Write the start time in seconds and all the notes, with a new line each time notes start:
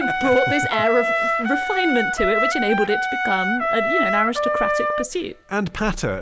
0.00 F#5
0.71 E5
1.44 F#5
2.17 E5
2.51 F#5
2.69 G5
2.88 F#5
3.60 E5
4.35 D5